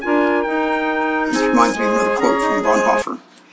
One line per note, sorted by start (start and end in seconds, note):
0.00 0.45 D4
0.00 0.45 F4
0.00 1.34 A#4
0.00 0.42 G#5
0.42 1.32 D#4
0.42 1.75 D#4
0.42 1.28 G5
1.32 1.74 C4
1.32 1.52 G#4
1.32 2.19 G#5
1.52 1.74 A#4
1.74 2.17 G#3
1.74 3.02 G#4
1.74 2.21 C5
2.18 2.39 C#4
2.18 2.62 C#5
2.18 2.62 A#5
2.41 2.62 D#4
2.62 3.02 G#3
2.62 3.02 C5
2.62 3.02 G#5